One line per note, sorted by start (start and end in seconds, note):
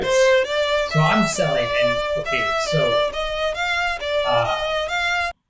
0.02 0.44 C5
0.44 0.89 D5
0.90 1.34 E5
1.35 2.23 D5
2.25 2.66 E5
2.66 3.10 D5
3.13 3.54 D#5
3.54 3.98 F5
4.00 4.44 D5
4.44 4.88 D#5
4.88 5.32 F5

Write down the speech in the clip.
of this. So I'm selling, and okay, so uh,